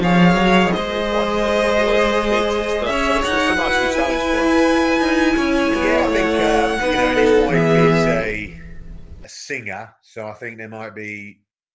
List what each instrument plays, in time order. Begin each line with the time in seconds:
0.00 cello F3, viola G#4, violin C#5 F5
0.33 cello F#3
0.72 cello G#3, violin C5 D#5
2.86 cello C#4, violin C#5 E5
3.24 cello D#4, violin F#5
3.55 cello E4, viola F#4, violin B4
3.93 viola E4, violin G#5
4.99 cello D#4
5.36 cello C#4, violin C#5
5.74 cello B3
6.06 cello A3, violin F#5
6.80 cello B3, viola D#4, violin B4
7.14 violin A4
7.49 cello E3, viola B3, violin G#4 E5